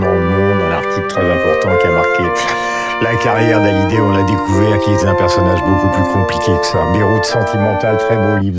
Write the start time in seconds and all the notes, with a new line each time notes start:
0.00 G3 G4 B4 D5
1.14 C4 C5 D#5
1.43 A#3
1.67 A3 F4 F5
2.23 A#3 A#4 D5
3.35 D#4 G5
3.92 D4 F4 A#5
4.49 E4 G4 C5
5.05 F4 A5
5.34 E4
5.61 D4 D5
5.90 C4
6.17 A#3
6.42 A3
6.72 A#3 A#5
7.00 A3 A5
7.28 A#3 E4 G5
7.56 D4
7.84 A3 E4 C#5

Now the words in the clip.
dans le monde, un article très important qui a marqué la carrière d'Alidé. On l'a découvert qui était un personnage beaucoup plus compliqué que ça. Beyrouth sentimental, très beau livre